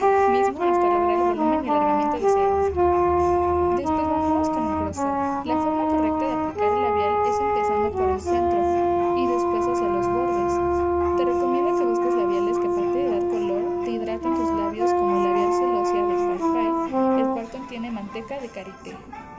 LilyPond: \new Staff \with { instrumentName = "saxophone" } { \time 4/4 \tempo 4 = 110 g'4 f'4. dis'8 d'4 | g'4 f'2 dis'4~ | dis'4 cis'4 dis'2 | gis'2~ gis'8 fis'8 f'4~ |
f'1~ | f'1~ | f'2 e'4 f'4~ | f'2 e'4 c'4 | }